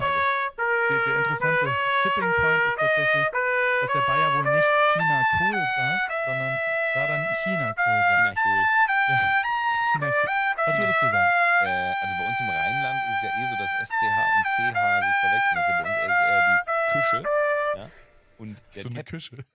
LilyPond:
\new Staff \with { instrumentName = "trumpet" } { \time 4/4 \tempo 4 = 108 cis''4 ais'4. b'8 cis''4 | ais'4 dis''4 b'4 cis''4 | d''4 a''4 fis''4 e''4~ | e''2 f''4 a''4 |
g''4 ais''4 d''8 g''8 e''4 | f''4 g''2.~ | g''4 a''4 g''8 f''8 g''4 | f''8 e''8 f''4 e''4 d''4 | }